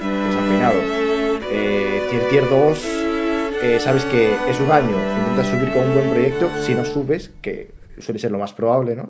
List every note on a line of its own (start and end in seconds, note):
0.00 0.70 G3
0.00 0.70 D4
0.00 0.69 B4
0.00 1.40 E5
0.69 1.42 A3
0.69 1.40 C#4
0.69 1.39 A4
1.40 2.84 B3
1.40 2.80 F#4
1.40 2.80 B4
1.40 2.80 D5
2.81 3.53 C#4
2.81 3.49 E4
2.81 4.18 A4
2.81 3.51 E5
3.49 5.58 D4
3.49 3.87 D4
3.49 4.91 F#5
3.87 4.19 C#4
4.18 4.54 B3
4.18 5.58 B4
4.55 4.90 A3
4.90 5.59 G3
4.90 6.29 E5
5.58 6.28 A3
5.58 6.28 C#4
5.58 7.02 A4
6.28 6.98 D3
6.28 6.99 A3
6.28 6.99 F#5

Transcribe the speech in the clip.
y los han peinado. Eh, tier, tier 2, eh, sabes que es un año, intentas subir con un buen proyecto. Si no subes, que suele ser lo más probable, ¿no?